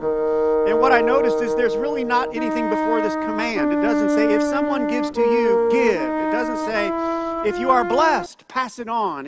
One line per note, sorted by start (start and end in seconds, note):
0.00 2.34 D#3
2.34 3.52 D#4
3.53 5.11 D4
5.15 5.93 A#3
5.93 6.72 D#4
6.73 7.47 E4
7.47 8.26 F4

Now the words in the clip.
And what I noticed is there's really not anything before this command. It doesn't say, if someone gives to you, give. It doesn't say, if you are blessed, pass it on.